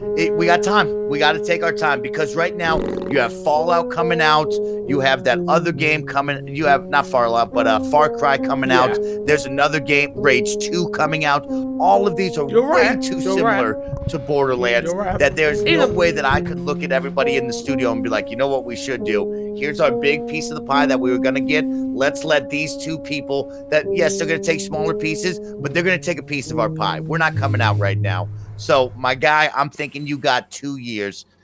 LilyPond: \new Staff \with { instrumentName = "tuba" } { \time 4/4 \tempo 4 = 68 gis2. fis4 | b8 ais8 gis8 fis8 f8 cis4 fis8~ | fis8 c'8 ais8 c'8 gis8 cis'4 gis8~ | gis8 cis'8 c'8 ais4 c'4 cis'8~ |
cis'8 fis4 gis4 f4 ais8 | c'8 cis'4 gis4 ais4 c'8~ | c'4 cis'2 g4 | gis4 cis4 dis4 gis,4 | }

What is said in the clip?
it, we got time. We got to take our time because right now you have Fallout coming out. You have that other game coming. You have not Fallout, but uh, Far Cry coming Yeah. out. There's another game, Rage Two, coming out. All of these are You're way right. too You're right. similar to Borderlands right. that there's no way that I could look at everybody in the studio and be like, you know what we should do? Here's our big piece of the pie that we were gonna get. Let's let these two people that yes, they're gonna take smaller pieces, but they're gonna take a piece of our pie. We're not coming out right now. So my guy, I'm thinking you got two years,